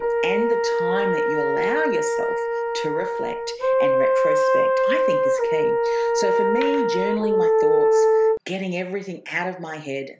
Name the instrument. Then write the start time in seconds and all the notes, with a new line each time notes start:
horn
0.00 A#4
3.59 C5
5.39 A#4
7.19 A4